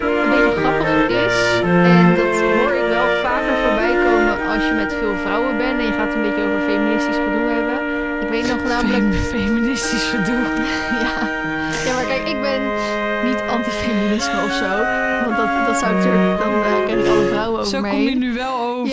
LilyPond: <<
  \new Staff \with { instrumentName = "clarinet" } { \time 4/4 \tempo 4 = 110 ais'4. c''8 d''4 c''4~ | c''4 d''4 dis''4 f''4 | g''4 f''2.~ | f''1~ |
f''2 g''2~ | g''2 dis''2~ | dis''2 f''8 fis''4. | f''4 dis''2 cis''4 | }
  \new Staff \with { instrumentName = "trumpet" } { \time 4/4 f'4 g'8 a'8 ais'4 a'4 | c''4 ais'4 a'4 ais'4~ | ais'1~ | ais'1~ |
ais'1~ | ais'2 c''2~ | c''2 cis''4 dis''4 | cis''2 c''4 gis'4 | }
  \new Staff \with { instrumentName = "viola" } { \time 4/4 d'4 dis'4 f'2~ | f'2 dis'4 f'4 | dis'4 d'2.~ | d'1~ |
d'2 dis'2~ | dis'2. gis'4~ | gis'1~ | gis'4 ais'4 gis'8 fis'8 f'4 | }
  \new Staff \with { instrumentName = "cello" } { \time 4/4 ais4 dis4 ais,4 f4 | a4 ais4 c'4 d'4 | dis'4 ais2.~ | ais1~ |
ais2 dis'2~ | dis'4 dis4 gis2~ | gis2 cis'4 c'4 | cis'4 fis4 gis4 cis4 | }
>>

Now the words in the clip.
een beetje grappig is, en dat hoor ik wel vaker voorbij komen als je met veel vrouwen bent en je gaat een beetje over feministisch gedoe hebben. Ik weet nog namelijk, Fem- feministisch gedoe. ja, ja, maar kijk, ik ben niet antifeminisme of zo, want dat, dat zou ik natuurlijk, dan eh, krijg ik alle vrouwen over Zo kom je nu wel over.